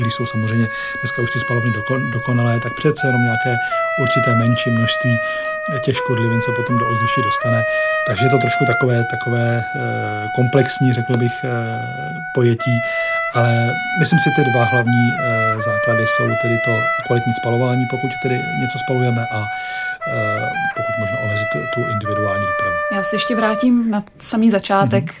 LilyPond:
\new Staff \with { instrumentName = "trumpet" } { \time 4/4 \tempo 4 = 81 cis''1 | fis''4 e''4 dis''2 | b'4 cis''4 dis''4 f''4 | fis''1~ |
fis''4 e''4 fis''4 g''4 | fis''8 e''8 d''4 e''4 fis''4~ | fis''2. e''8 fis''16 g''16 | e''4.~ e''16 d''2~ d''16 | }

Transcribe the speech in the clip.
když jsou samozřejmě dneska už ty spalovny dokonalé, tak přece jenom nějaké určité menší množství těch škodlivin se potom do ovzduší dostane. Takže je to trošku takové, takové eh, komplexní, řekl bych, eh, pojetí, ale myslím si, ty dva hlavní eh, základy jsou tedy to kvalitní spalování, pokud tedy něco spalujeme a pokud možno omezit tu individuální dopravu. Já se ještě vrátím na samý začátek,